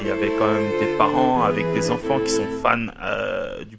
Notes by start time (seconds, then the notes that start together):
0.00 A3 E4 A4 C5
0.66 D3 F4
1.00 D4
1.32 E3 B3 G#4 B4
1.70 C4
1.84 D4
1.98 A2 C4 E4 A4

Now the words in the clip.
il y avait quand même des parents avec des enfants qui sont fans euh, du